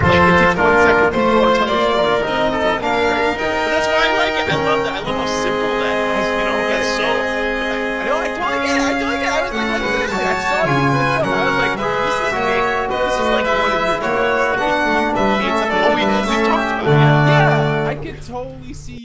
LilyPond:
<<
  \new Staff \with { instrumentName = "violin" } { \time 4/4 \tempo 4 = 107 c''4 ais'4 c''4 d''4 | dis''4 f''4 g''2~ | g''4 dis''2.~ | dis''2. f''4~ |
f''4 fis''4 a''4 gis''4 | fis''4 e''2 dis''4 | e''4 cis''4 fis''4 e''4 | d''8 e''4. d''2 | }
  \new Staff \with { instrumentName = "oboe" } { \time 4/4 a'4 f'4 c''4. ais'8~ | ais'8 a'8 ais'2.~ | ais'4 gis'2.~ | gis'1~ |
gis'4 a'8 b'8 cis''4. b'8 | ais'4 b'4 cis''4 b'4~ | b'4 fis'2 b'8 a'8~ | a'8 b'8 a'8 g'8 fis'2 | }
  \new Staff \with { instrumentName = "trombone" } { \time 4/4 f'4 d'4 f'2 | dis'4 d'4 dis'2 | cis'4 c'2.~ | c'2. cis'4~ |
cis'2 fis'4 f'4 | cis'4 gis'4 fis'2 | e'2 d'4. cis'8 | d'4 cis'4 a2 | }
  \new Staff \with { instrumentName = "double bass" } { \time 4/4 f4 ais4 a4 ais4 | c'4 ais4 dis'2 | dis4 gis2.~ | gis2. cis'4~ |
cis'4 a8 gis8 fis4 cis4 | fis4 gis4 ais4 b8 a8 | gis4 ais4 b8 a8 g8 a8 | fis8 g8 a4 d2 | }
>>